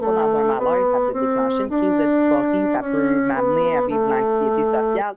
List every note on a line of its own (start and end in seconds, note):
0.00 0.56 A3
0.58 1.13 B3
1.13 1.68 C4
1.69 2.80 D4
2.80 3.34 C#4
3.34 3.89 B3
3.89 5.00 A3